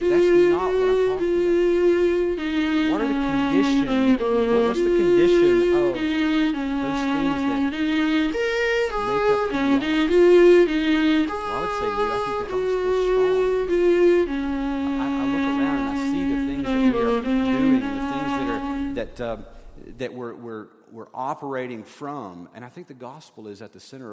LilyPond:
\new Staff \with { instrumentName = "viola" } { \time 4/4 \tempo 4 = 101 f'4 fis'4 f'2 | dis'4 cis'4. c'8 ais4 | f'2 dis'4 cis'4~ | cis'4 dis'4 ais'4 gis'4 |
cis'8 dis'8 f'4 dis'4 gis'4~ | gis'4 fis'2 f'4 | cis'1 | c'8 ais8 c'4 cis'2 | }